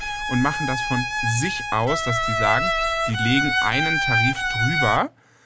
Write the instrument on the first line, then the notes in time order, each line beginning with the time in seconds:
violin
0.00 G#5
1.86 E5
3.13 F#5
3.71 G5
4.35 F#5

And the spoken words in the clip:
und machen das von sich aus, dass die sagen, die legen einen Tarif drüber